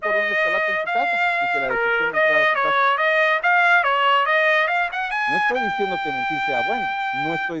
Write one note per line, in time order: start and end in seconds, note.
0.02 0.86 D#5
0.86 1.69 F5
1.69 2.12 A#4
2.13 2.55 D#5
2.55 2.97 C#5
2.97 3.40 D#5
3.43 3.83 F5
3.83 4.26 C#5
4.26 4.67 D#5
4.67 4.89 F5
4.92 5.10 F#5
5.10 5.53 G#5
5.55 7.53 G5